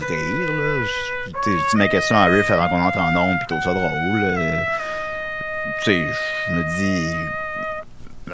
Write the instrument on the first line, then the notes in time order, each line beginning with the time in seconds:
trumpet
0.00 B4
1.34 C#5
1.75 D#5
2.59 F5
3.49 F#5
4.36 E5
4.78 D#5